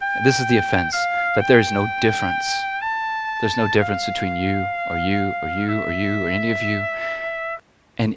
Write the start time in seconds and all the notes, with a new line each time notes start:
0.00 G5
0.92 F5
1.40 G5
2.81 A5
3.79 F5
5.68 E5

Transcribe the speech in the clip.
this is the offense, that there is no difference. There's no difference between you or you or you or you or any of you and